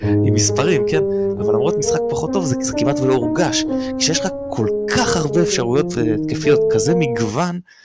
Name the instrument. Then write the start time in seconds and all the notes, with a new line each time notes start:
tuba
0.01 G#2
0.47 G#3
0.91 G3
1.37 G#3
1.83 A#3
2.26 C4
2.72 D4
3.21 D#4
3.68 C4
4.12 C#4
4.58 G#3
5.04 A#3
5.27 G#3
5.49 F#3
5.72 F3
5.95 D#3
6.43 A3
6.85 A#3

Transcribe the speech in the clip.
עם מספרים, כן? אבל למרות משחק פחות טוב זה, זה כמעט ולא הורגש. כשיש לך כל כך הרבה אפשרויות התקפיות, כזה מגוון,